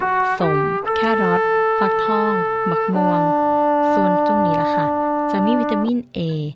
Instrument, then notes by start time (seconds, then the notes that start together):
trombone
0.00 F#4
0.41 G4
0.85 A4
2.93 D4